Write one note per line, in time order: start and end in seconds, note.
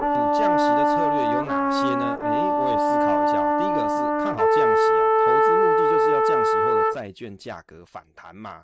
0.00 1.45 D4
1.45 2.19 C#4
2.19 4.38 D4
4.38 6.94 A4